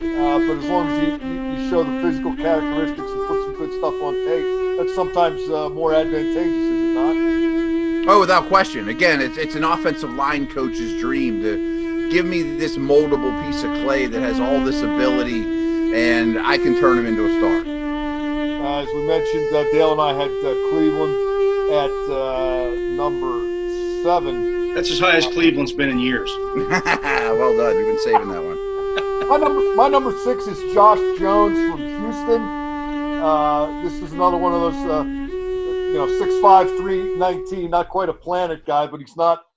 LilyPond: \new Staff \with { instrumentName = "viola" } { \time 4/4 \tempo 4 = 51 e'8 d'8 c'4 d'8 g'8 fis'4~ | fis'4 e'2 dis'4~ | dis'4 e'2 d'4 | c'8 d'8 e'4 f'8 e'8 d'4 |
a'4 g'2 f'4~ | f'2 g'4 a'4 | g'2 fis'8 e'8 d'4~ | d'4 cis'4 fis'2 | }